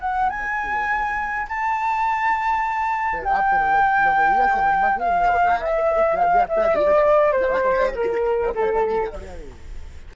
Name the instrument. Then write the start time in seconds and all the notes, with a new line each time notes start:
flute
0.00 F#5
0.29 G#5
1.48 A5
3.23 G5
4.99 F5
5.60 E5
6.16 F5
6.48 E5
6.75 D5
7.32 C5
7.95 A#4
8.54 A4